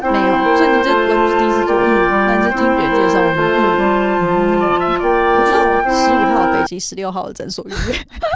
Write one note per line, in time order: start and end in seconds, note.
0.00 0.43 C4
0.00 0.83 E4
0.00 1.66 C5
0.00 0.83 G5
0.43 0.85 A#3
0.83 1.66 A3
0.83 2.50 F4
0.83 1.68 A5
1.66 2.08 A#3
1.66 2.49 D5
1.66 3.35 G5
2.10 2.51 G3
2.49 2.90 C4
2.49 3.33 E4
2.49 4.58 C5
2.90 3.32 A#3
3.33 3.77 A3
3.33 5.83 F4
3.33 5.02 A5
3.77 4.18 G3
4.18 5.01 F3
4.60 4.79 D5
4.79 4.99 E5
4.99 5.83 A#3
4.99 5.82 D5
4.99 6.67 G5
5.83 6.66 C4
5.83 6.67 E4
5.83 6.26 C5
6.28 6.67 A#4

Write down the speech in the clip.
没有？所以你这完全是第一次做。嗯那你是听别人介绍了吗？嗯，哦，我我觉得知道我十五号的飞机，十六号的诊所预约，